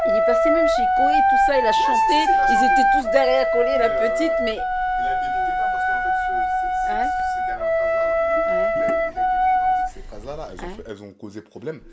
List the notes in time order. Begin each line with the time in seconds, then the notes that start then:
0.00 E5
0.74 F#5
1.12 G5
1.52 A5
2.25 G5
3.03 E5
4.55 F#5
7.58 E5
9.13 F#5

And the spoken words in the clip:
Il est passé même chez Koé, tout ça, il a chanté. si, il a Ils chanté. étaient tous derrière, collés, la euh, petite, mais. Il a été vite éteint parce qu'en fait, ce, Ouais. ces dernières phrases-là, là, Ouais. il, a, il a été vite éteint parce que ces phrases-là, là, elles, ont elles causé problème.